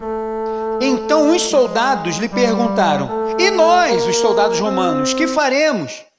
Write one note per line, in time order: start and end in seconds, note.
0.00 1.50 A3
1.50 2.27 G#3
2.31 3.06 G3
3.06 3.83 A3
3.86 4.63 A#3
4.63 5.38 C4